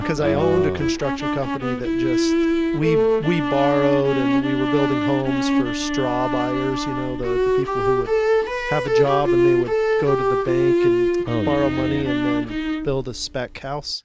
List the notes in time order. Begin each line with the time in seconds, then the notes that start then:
0.00 D4
0.22 E4
0.37 F#4
0.79 E4
1.00 C#4
1.19 D4
1.43 C#4
1.60 B3
1.84 E4
2.81 A3
3.23 D4
4.03 C#4
4.42 D4
5.25 C#4
5.64 D4
7.23 F#4
7.65 G4
8.06 A4
8.46 B4
8.86 A4
9.07 G4
9.24 F4
9.67 A4
10.06 G4
10.45 F4
11.26 D#4
12.04 D4
12.49 D#4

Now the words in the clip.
because I owned a Oh. construction company that just we we borrowed and we were building homes for straw buyers, you know, the the people who would have a job and they would go to the bank and Oh borrow yeah, money Yeah. and then build a spec house.